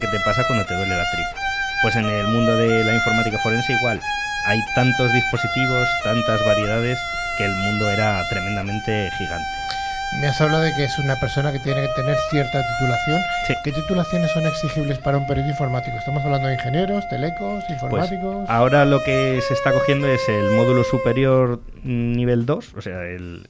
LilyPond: \new Staff \with { instrumentName = "violin" } { \time 4/4 \tempo 4 = 90 e''4 f''4 g''4 dis''4 | f''4 g''4 gis''4 g''4 | f''4 dis''4 f''2~ | f''4 g''2.~ |
g''4. dis''4 f''4.~ | f''8 dis''2 f''4.~ | f''1 | dis''4 cis''4 c''2 | }